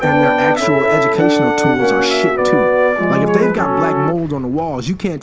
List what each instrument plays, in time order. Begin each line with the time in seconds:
0.00 tuba B3, trombone D4, horn B4, trumpet G5
0.55 tuba C#4, trombone E4, horn A4, trumpet E5
1.17 tuba D4, trombone D4, trumpet F#5
1.77 tuba A#3, trombone C#4, horn F#4
2.09 trumpet E5
2.34 trombone B3, tuba B3, trumpet D5
2.96 tuba F3, trombone G#3, horn G#4
3.26 trumpet C#5
3.41 trumpet B4
3.54 tuba F#3, trombone C#4, horn F#4, trumpet A4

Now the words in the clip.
and their actual educational tools are shit too. Like if they've got black mold on the walls you can't